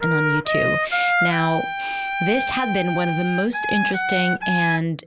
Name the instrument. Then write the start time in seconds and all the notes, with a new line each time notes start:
trumpet
0.00 A#4
0.45 D#5
0.91 F5
1.31 G5
3.52 G#5
3.93 F#5
4.40 G#5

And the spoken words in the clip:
and on YouTube. Now, this has been one of the most interesting and